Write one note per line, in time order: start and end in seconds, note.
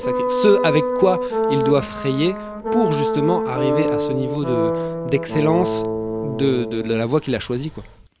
0.00 1.29 B3
1.29 1.73 A3
1.76 2.63 G#3
2.63 3.51 A3
3.52 4.40 D3
4.40 5.27 E3
5.27 7.04 A2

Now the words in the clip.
sacrifié, ce avec quoi il doit frayer pour justement arriver à ce niveau de d'excellence de, de, de la voie qu'il a choisie, quoi.